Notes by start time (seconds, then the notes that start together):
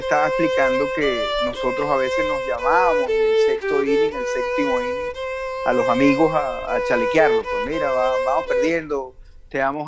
0.00 C5
1.01 D5
1.55 C5
2.57 B4
3.07 A4
3.61 G4
3.85 A4
4.11 B4
5.14 C5
6.67 B4
7.17 A4
7.43 B4
7.71 C5
8.46 B4